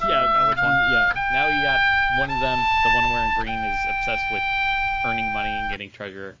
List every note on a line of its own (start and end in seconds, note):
0.00 0.56 E5
0.56 1.13 F5
1.15 2.28 G5
2.28 3.44 A5
3.46 5.76 G5